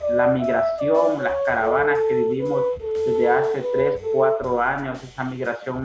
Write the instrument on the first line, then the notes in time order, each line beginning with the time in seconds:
horn
0.00 D5
0.39 E5
0.78 D5
1.17 C#5
1.59 A4
2.38 B4
2.80 A4
3.60 B4
4.02 A4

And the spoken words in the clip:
la migración, las caravanas que vivimos desde hace 3, 4 años, esa migración